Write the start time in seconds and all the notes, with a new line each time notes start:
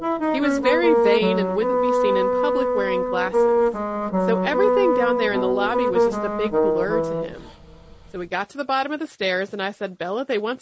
0.00 E4
0.20 D#4
0.40 C#4
0.62 B3
0.81 A#3
1.20 F#3
1.59 B3
3.32 A#3
3.73 G#3
4.11 F#3
4.50 B3
5.30 B2
5.71 B3
5.93 A#3
6.10 G#3
6.50 D#3
6.87 E3